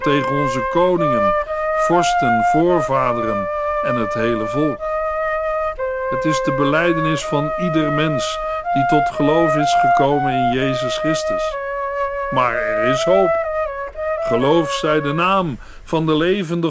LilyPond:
\new Staff \with { instrumentName = "flute" } { \time 4/4 \tempo 4 = 125 c''2 d''4 dis''4 | f''4. dis''8 d''2~ | d''2 dis''2 | c''2 cis''4 dis''4~ |
dis''2 f''4 dis''4 | f''4 fis''8 f''8 dis''2 | cis''2 dis''4 e''4 | dis''8 cis''8 dis''8 e''8 cis''2 | }